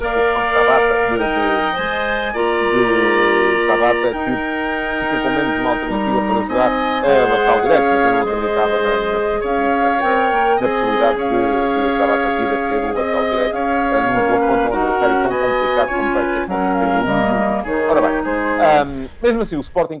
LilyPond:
<<
  \new Staff \with { instrumentName = "flute" } { \time 4/4 \tempo 4 = 102 f''2 g''4 gis''4 | ais''2. g''4~ | g''2 ais''4 gis''4 | fis''4 f''4 dis''2 |
f''4 g''4 gis''4 f''4~ | f''2 dis''4 f''4~ | f''4 fis''4 gis''2 | fis''8 f''8 dis''4 cis''4 c''4 | }
  \new Staff \with { instrumentName = "oboe" } { \time 4/4 d''2 dis''2 | d''2. ais'4~ | ais'2. dis''4 | c''4 cis''4 c''2 |
cis''2 dis''4 cis''4~ | cis''2 dis''4 cis''4~ | cis''8 b'8 ais'4 dis''4 cis''8 b'8 | ais'2 gis'8 g'8 gis'4 | }
  \new Staff \with { instrumentName = "clarinet" } { \time 4/4 ais'2. c''4 | f'2. dis'4~ | dis'1 | gis'1~ |
gis'4 ais'4 gis'2~ | gis'1 | cis'4 fis'2 f'4 | cis'4 ais4 dis'2 | }
  \new Staff \with { instrumentName = "bassoon" } { \time 4/4 ais2 dis'4 gis4 | ais2. dis'4~ | dis'2 g4 c'4 | gis4 cis'4 gis2 |
cis'4 c'8 ais8 c'4 cis'4~ | cis'2 c'4 cis'4 | ais4 dis'8 cis'8 b4 cis'4 | fis4 g4 dis4 gis4 | }
>>